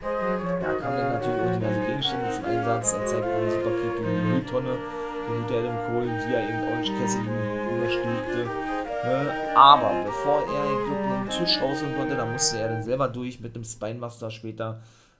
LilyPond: <<
  \new Staff \with { instrumentName = "flute" } { \time 4/4 \tempo 4 = 149 dis''4 cis''8 dis''8 f''4 fis''4 | gis''4 fis''4 f''4 dis''4 | f''8 dis''8 cis''4 c''4 ais'4~ | ais'2 f''4 g''4~ |
g''4 ais''4 gis''2~ | gis''4 g''4 f''4 g''4 | gis''4 ais''4 c'''4 ais''4 | gis''4 g''2. | }
  \new Staff \with { instrumentName = "horn" } { \time 4/4 c''4 cis''8 c''8 cis''2 | c''4 ais'4 gis'8 ais'8 c''4~ | c''4. ais'4 a'8 ais'4~ | ais'1~ |
ais'2 c''2~ | c''4 ais'8 c''8 d''4 dis''4~ | dis''4 cis''4 c''4 d''4 | dis''4 ais'2. | }
  \new Staff \with { instrumentName = "viola" } { \time 4/4 gis'4. fis'8 gis'4 fis'4 | dis'4 cis'8 dis'8 f'8 g'8 gis'8 fis'8 | f'2 dis'4 d'4~ | d'2. dis'4~ |
dis'2. f'4 | dis'8 f'8 g'8 gis'8 ais'2 | dis'8 f'8 g'4 gis'4. g'8 | dis'1 | }
  \new Staff \with { instrumentName = "cello" } { \time 4/4 gis8 fis8 f8 dis8 cis4 dis8 f8 | fis8 gis8 ais8 c'8 cis'4 gis4 | a4 ais4 f4 ais4~ | ais2. dis'4~ |
dis'4 g4 gis4. ais8 | c'8 d'8 dis'4 ais4 dis'8 d'8 | c'4 ais4 gis4 g4 | c'8 d'8 dis'4 dis2 | }
>>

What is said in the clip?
ja, kamen dann natürlich auch diverse Gegenstände zum Einsatz. Er zeigte einen Superkick gegen die Mülltonne, der gute Adam Cole, die ja eben Orange Cassidy überstülpte. Ne? Aber bevor er, ich glaube, einen Tisch rausholen konnte, da musste er dann selber durch mit dem Spinebuster später.